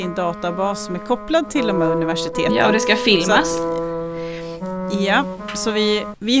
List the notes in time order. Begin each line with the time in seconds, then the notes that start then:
0.00 G#3
1.54 E3
2.31 B3
3.09 E3
4.59 F#3
5.37 G#3